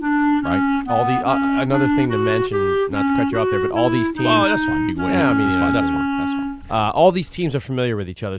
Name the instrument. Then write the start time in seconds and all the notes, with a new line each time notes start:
clarinet
0.00 D4
0.41 C#4
0.85 B3
1.24 C#4
1.70 D4
2.07 F#4
2.50 G4
2.90 C#4
3.31 F#4
3.72 E4
4.14 D#4
4.95 C#4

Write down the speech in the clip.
right? All the uh, another thing to mention, not to cut you off there, but all these teams. Oh, that's fine. You can win. Yeah, I mean, that's fine. That's fine. That's fine. Uh, all these teams are familiar with each other.